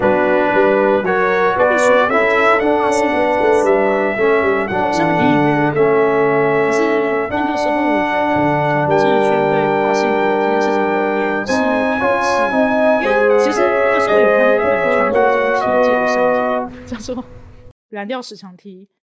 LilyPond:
<<
  \new Staff \with { instrumentName = "trumpet" } { \time 4/4 \tempo 4 = 115 b'2 cis''4 d''4 | e''4 fis''2 e''4~ | e''4 fis''2 e''4~ | e''2 fis''2~ |
fis''4 g''2.~ | g''2 gis''2~ | gis''4. fis''8 e''4 dis''4 | e''4 fis''4 dis''2 | }
  \new Staff \with { instrumentName = "horn" } { \time 4/4 fis'4 b'4 ais'4 b'4 | a'2 b'2 | a'1~ | a'1~ |
a'4 ais'2.~ | ais'2 c''4 cis''4 | dis''4 c''4 cis''4 c''4 | cis''2 b'2 | }
  \new Staff \with { instrumentName = "trombone" } { \time 4/4 d'2 fis'2 | e'4 d'2. | cis'4 d'2 cis'4~ | cis'2 d'2~ |
d'1~ | d'2 dis'4 f'4 | dis'4 gis'2.~ | gis'4 fis'2. | }
  \new Staff \with { instrumentName = "tuba" } { \time 4/4 b4 g4 fis4 b4 | cis'4 d'8 cis'8 b8 a8 g4 | a8 g8 fis8 e8 d4 a4~ | a2 d'2 |
d4 g2.~ | g2 c'4 cis'4 | c'4 gis4 cis'4 gis4 | cis'8 b8 ais4 b2 | }
>>